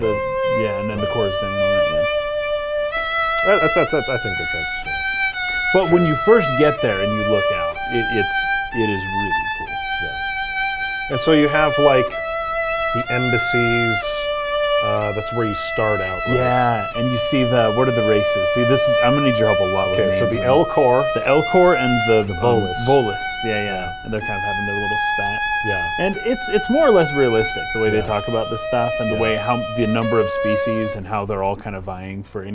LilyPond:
\new Staff \with { instrumentName = "violin" } { \time 4/4 \tempo 4 = 62 c''4 d''2 e''4 | fis''4 g''8 fis''8 e''4 d''4 | g''4 a''4 g''4. d''8~ | d''8 e''4 f''4 d''4 e''8~ |
e''4. d''2~ d''8~ | d''4 dis''4 f''4 fis''4~ | fis''4 gis''2 fis''4~ | fis''4 dis''2 cis''4 | }